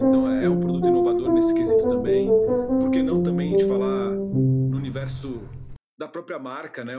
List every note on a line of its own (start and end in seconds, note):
0.00 0.41 C4
0.41 0.81 F3
0.81 1.23 F4
1.25 1.66 E4
1.66 1.83 A3
1.83 2.04 B3
2.06 2.26 G3
2.26 2.47 A3
2.47 2.68 B3
2.68 3.10 C4
3.10 3.50 F3
3.50 4.32 G3
4.32 4.73 C3